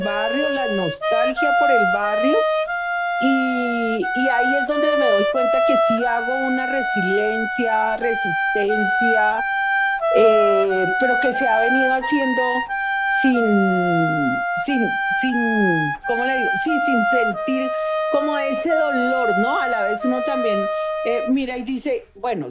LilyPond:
\new Staff \with { instrumentName = "clarinet" } { \time 4/4 \tempo 4 = 90 cis''4. dis''8 f''4 dis''4 | f''2 fis''4 d''4 | e''4 fis''2. | g''4 fis''4 g''4 e''4 |
fis''4 g''4 ais''4 g''4 | f''2 g''4 gis''4 | g''4 f''4 dis''2 | f''2 dis''2 | }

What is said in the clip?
barrio, la nostalgia por el barrio y, ahí es donde me doy cuenta que sí hago una resiliencia, resistencia, eh, pero que se ha venido haciendo sin, sin, sin, ¿cómo le digo? Sí, sin sentir como ese dolor, ¿no? A la vez uno también eh, mira y dice, bueno,